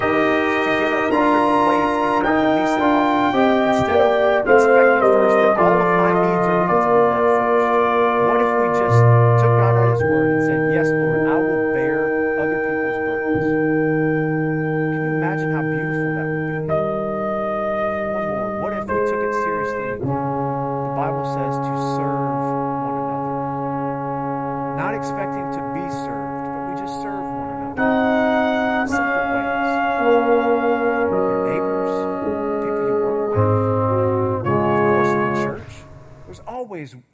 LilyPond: <<
  \new Staff \with { instrumentName = "trumpet" } { \time 4/4 \tempo 4 = 54 dis''4 ais''4 g''2 | f''8 dis''8 d''8 dis''8 d''2~ | d''4 g''2.~ | g''2. dis''4~ |
dis''4 c''4 f''2~ | f''1~ | f''4 fis''4 f''2 | dis''2. cis''4 | }
  \new Staff \with { instrumentName = "horn" } { \time 4/4 ais'2. dis''8 d''8 | c''8 ais'8 a'4 ais'2~ | ais'1~ | ais'1~ |
ais'4 gis'2.~ | gis'1~ | gis'2. ais'4~ | ais'4 gis'4. fis'8 f'4 | }
  \new Staff \with { instrumentName = "trombone" } { \time 4/4 g'4 f'4 dis'8 f'8 g'4 | c'4 f'2.~ | f'4 dis'2.~ | dis'1~ |
dis'2 cis'2~ | cis'1~ | cis'4 dis'4 cis'2~ | cis'2 c'4 gis4 | }
  \new Staff \with { instrumentName = "tuba" } { \time 4/4 dis'4 d'4 dis'8 d'8 c'8 ais8 | a8 g8 f4 ais2 | ais,4 dis4 dis'2 | dis2. g4~ |
g4 gis4 cis2~ | cis1~ | cis4 c'4 cis'4 ais4 | fis4 gis4 gis,4 cis4 | }
>>